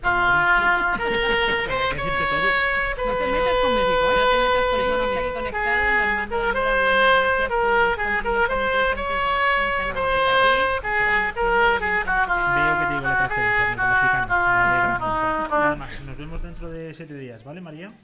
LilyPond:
\new Staff \with { instrumentName = "oboe" } { \time 4/4 \tempo 4 = 122 f'2 ais'4. c''8 | cis''2 b'2~ | b'2.~ b'16 gis'8.~ | gis'8. ais'8 c''2 ais'8.~ |
ais'16 gis'8 ais'8 c''4 cis''4.~ cis''16~ | cis''16 c''4.~ c''16 gis'4 ais'4 | gis'8 fis'8 f'4. fis'8 gis'4 | fis'4 f'4. dis'4 d'8 | }